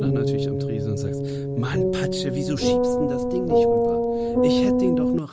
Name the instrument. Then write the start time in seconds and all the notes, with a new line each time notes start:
tuba
0.00 C#3
1.72 F#3
2.61 B3
3.49 A#3
4.34 B3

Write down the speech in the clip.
da natürlich am Tresen und sagst, Mann, Patsche, wieso schiebst denn das Ding nicht rüber? Ich hätte ihn doch nur